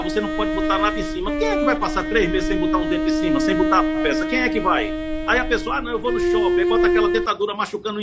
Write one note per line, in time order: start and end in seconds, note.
0.00 1.20 D#4
1.26 1.80 D4
1.80 6.04 D#4
6.05 7.26 F4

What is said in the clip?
você não pode botar nada em cima. Quem é que vai passar três meses sem botar um dente em cima, sem botar a peça? Quem é que vai? Aí a pessoa, ah, não, eu vou no shopping, aí bota aquela dentadura machucando o